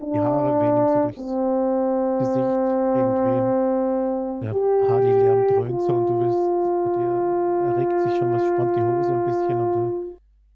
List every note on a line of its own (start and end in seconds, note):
0.00 1.13 D4
1.17 4.51 C4
4.51 5.64 G4
5.64 10.17 F4